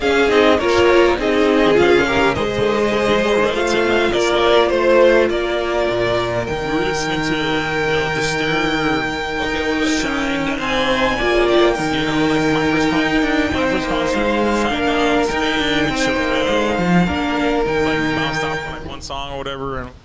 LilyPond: <<
  \new Staff \with { instrumentName = "violin" } { \time 4/4 \tempo 4 = 102 f''8 dis''8 cis''4 dis''4 f''4 | dis''2 f''4 d''4 | c''4 d''2 g''4~ | g''1~ |
g''2 gis''4. g''8~ | g''1 | f''2 g''2 | f''2 g''2 | }
  \new Staff \with { instrumentName = "violin" } { \time 4/4 gis'4 ais'4 gis'4. ais'8 | c''2. ais'4 | c''4 ais'2.~ | ais'1~ |
ais'2 c''4 d''4 | ais'2. c''4~ | c''4 ais'2 c''4~ | c''4 ais'2. | }
  \new Staff \with { instrumentName = "viola" } { \time 4/4 cis'8 dis'8 f'4 dis'4 f'8 g'8 | gis'2 f'2~ | f'2. dis'4~ | dis'1~ |
dis'2. f'4 | dis'1~ | dis'4 d'4 dis'2~ | dis'4 d'4 dis'2 | }
  \new Staff \with { instrumentName = "cello" } { \time 4/4 cis'8 c'8 ais4 c'4 cis'4 | gis2 a4 ais4 | a4 ais4 ais,4 dis4~ | dis1 |
dis'4 cis'4 c'4 ais4 | dis2 dis'8 d'8 c'8 ais8 | gis4 ais4 dis'8 d'8 c'8 ais8 | gis8 f8 ais4 dis2 | }
>>